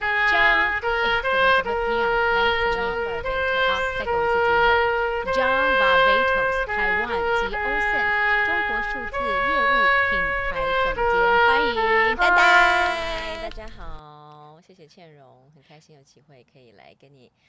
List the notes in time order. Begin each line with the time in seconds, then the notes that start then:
0.01 G#4
0.82 A#4
1.23 C5
1.64 A#4
3.23 C5
4.05 A#4
5.26 C5
6.67 G#4
7.08 A#4
7.52 G#4
9.12 C#5
10.54 C5
10.96 A#4
11.75 A4
12.17 F4